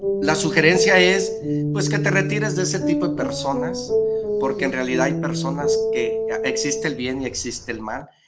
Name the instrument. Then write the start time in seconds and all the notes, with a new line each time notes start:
tuba
0.00 G3
0.72 A3
1.41 D3
2.80 D4
3.18 C#4
3.52 B3
3.88 A3
4.22 G#3
4.57 F#3
4.89 E3
5.60 A3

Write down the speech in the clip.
la sugerencia es pues que te retires de ese tipo de personas, porque en realidad hay personas que existe el bien y existe el mal,